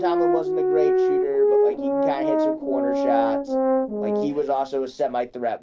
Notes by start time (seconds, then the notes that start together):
0.00 F4
0.41 F#4
1.30 G#4
1.75 C#4
2.14 D#4
2.59 C#4
3.45 C4
3.88 G#3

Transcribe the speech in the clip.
Tomlin wasn't a great shooter, but like he kind of hit some corner shots. Like he was also a semi threat